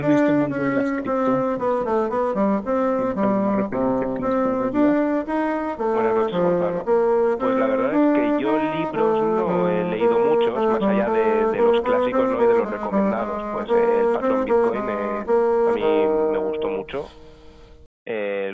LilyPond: \new Staff \with { instrumentName = "bassoon" } { \time 4/4 \tempo 4 = 114 d'4 cis'4 c'4 b8 a8 | b8 g8 c'4 g4 c4 | c'4 d'4 dis'4 a4 | f4 ais4 c'4 d'4 |
dis'4 a4 f4 ais4 | a8 g8 a4 ais8 b8 c'8 ais8 | gis8 g8 gis4 ais4 c'8 ais8 | gis4 ais4 dis2 | }